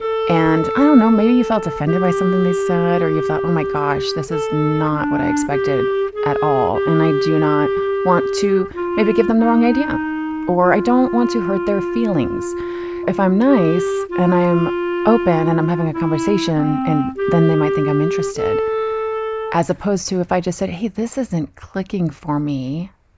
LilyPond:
\new Staff \with { instrumentName = "clarinet" } { \time 4/4 \tempo 4 = 98 a'2. g'4~ | g'2. a'4 | d'4 g'4 gis'4 g'4~ | g'2~ g'16 f'4 dis'8.~ |
dis'4~ dis'16 f'2~ f'8.~ | f'2 g'4 f'4~ | f'2 e'4 c'4 | g'2 a'2 | }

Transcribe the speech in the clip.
and I don't know, maybe you felt offended by something they said or you thought, oh my gosh, this is not what I expected at all. And I do not want to maybe give them the wrong idea or I don't want to hurt their feelings. If I'm nice and I'm open and I'm having a conversation, and then they might think I'm interested, as opposed to if I just said, hey, this isn't clicking for me,